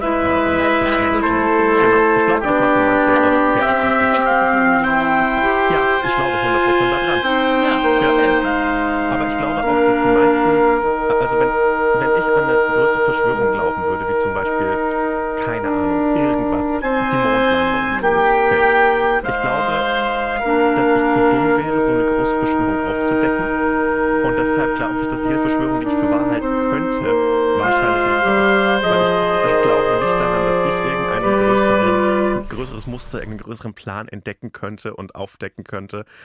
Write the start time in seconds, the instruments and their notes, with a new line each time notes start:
0.00 bassoon G#3, clarinet E4, oboe B4, trumpet E5
1.21 bassoon A3, oboe A4, trumpet C5
2.39 bassoon B3, clarinet D4, oboe G4, trumpet D5
3.61 clarinet C4, bassoon C4, trumpet E5
4.25 trumpet F5
4.82 bassoon E4, oboe C5, trumpet G5
5.42 clarinet G4
5.99 bassoon F4, clarinet F4, trumpet G#5
7.21 bassoon C4, clarinet D#4, trumpet G5
7.82 bassoon A#3
8.42 bassoon G#3, trumpet F5
9.61 bassoon A#3, clarinet D4, oboe A#4
10.81 bassoon D#3, clarinet D#4, trumpet G5
14.43 bassoon D#4
15.62 bassoon D4
16.80 bassoon C4, oboe C5, trumpet G#5
18.00 bassoon A#3, oboe G4, trumpet G5
19.22 bassoon G#3, oboe C5, trumpet F5
20.39 bassoon A#3, clarinet D4, oboe A#4
21.60 bassoon D#3, clarinet D#4, trumpet G5
25.22 bassoon D#4
25.83 bassoon D4
26.40 bassoon C4, oboe C5
27.05 bassoon A#3
27.62 bassoon G#3, clarinet F4, trumpet F5
28.21 bassoon G3, clarinet G4
28.81 bassoon F3, clarinet G#4, trumpet D#5
29.42 bassoon D#3
30.00 bassoon F3, trumpet D5
31.21 bassoon G3, clarinet G4, oboe B4
31.81 clarinet F4